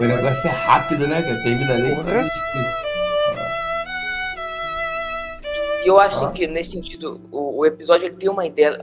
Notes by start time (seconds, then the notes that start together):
0.00 E5
0.99 F#5
2.06 E5
2.83 D5
3.35 E5
3.85 F#5
4.36 E5
5.43 D5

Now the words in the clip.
O negócio é rápido, né, cara? Termina nem de fazer E eu acho ah. que, nesse sentido, o, o, episódio ele tem uma ideia.